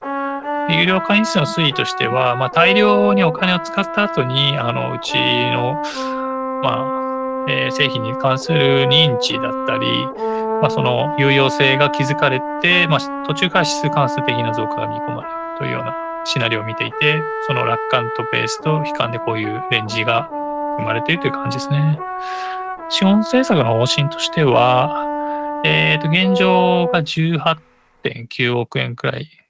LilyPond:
\new Staff \with { instrumentName = "trombone" } { \time 4/4 \tempo 4 = 71 cis'8 d'8 e'4 fis'4 b4 | e'2 d'4 c'4~ | c'2 b4 c'4 | a4 d'2 cis'4 |
d'2 e'2 | a'2 d'8 e'8 fis'8 e'8 | d'4 cis'4 fis'4 e'4~ | e'4 d'2 b4 | }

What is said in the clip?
有料会員数の推移としては、まあ、大量にお金を使った後に、あのうちの、まあえー、製品に関する認知だったり、まあ、その有用性が築かれて、まあ、途中から指数関数的な増加が見込まれるというようなシナリオを見ていて、その楽観とベースと悲観でこういうレンジが生まれているという感じですね。資本政策の方針としては、え、ー、と、現状が18.9億円くらい